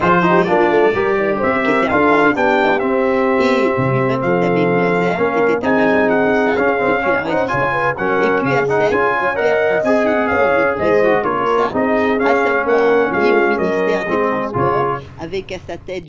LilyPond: <<
  \new Staff \with { instrumentName = "trumpet" } { \time 4/4 \tempo 4 = 128 c''4 d''2 e''4 | f''4 g''4 e''2~ | e''4 f''2. | gis''4 fis''4 f''4. fis''8 |
gis''4 fis''4 f''8 fis''8 gis''4 | fis''4 gis''8 fis''8 f''4 dis''4 | cis''4 dis''4 f''4 fis''4 | f''4 dis''2 cis''4 | }
  \new Staff \with { instrumentName = "horn" } { \time 4/4 gis'8 g'8 f'4 ais'8 d''8 c''8 ais'8 | a'4 g'2.~ | g'4 a'2 ais'4 | gis'2. cis''8 c''8 |
cis''8 b'8 ais'4 gis'4. cis''8 | dis''2 cis''4 c''4 | ais'4 gis'2 ais'4 | f'4 ais'4 gis'2 | }
  \new Staff \with { instrumentName = "trombone" } { \time 4/4 f'8 dis'8 d'4 g'2 | f'4 d'4 c'2~ | c'2. cis'4 | dis'2 cis'8 c'8 cis'8 dis'8 |
f'4 cis'4. dis'8 f'4 | ais'4 gis'2~ gis'8 fis'8 | f'4 dis'4 cis'2~ | cis'2 c'4 f'4 | }
  \new Staff \with { instrumentName = "tuba" } { \time 4/4 f4 ais8 a8 g4 c'4 | d'4 b4 c'2 | c4 f2 ais4 | c'2 cis'2 |
cis4 fis4 cis4 cis'4~ | cis'4 c'4 cis'4 gis4 | ais4 c'4 cis'4 ais4 | gis4 fis4 gis4 cis4 | }
>>